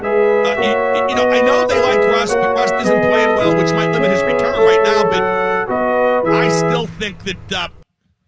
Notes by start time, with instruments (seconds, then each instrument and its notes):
0.00 tuba G#3, trombone G#4, horn B4, trumpet E5
0.56 tuba A#3, trombone F#4, horn C#5
1.11 tuba B3, horn B4, trumpet D#5
1.69 tuba A#3, trombone G#4, trumpet E5
1.86 tuba G#3
2.25 tuba A#3, trombone F#4, horn C#5, trumpet F#5
2.56 trumpet E5
2.82 tuba B3, trombone G#4, horn B4, trumpet D#5
3.11 trombone A4
3.40 tuba E3, trombone G#4, trumpet E5
3.97 tuba C#4, horn C#5
4.25 tuba B3
4.56 tuba A3, trombone A4
4.80 tuba G#3
5.11 tuba F#3, trumpet F#5
5.66 tuba B3, trombone F#4, horn B4, trumpet D#5
6.23 tuba E3, trombone G#4, trumpet E5